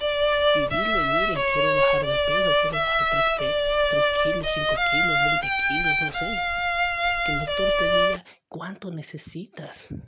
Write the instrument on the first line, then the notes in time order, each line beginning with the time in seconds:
violin
0.00 D5
0.70 E5
1.35 C#5
2.03 D5
2.72 E5
3.38 D5
4.43 D#5
4.76 F5
5.41 G5
6.13 F5
7.47 D5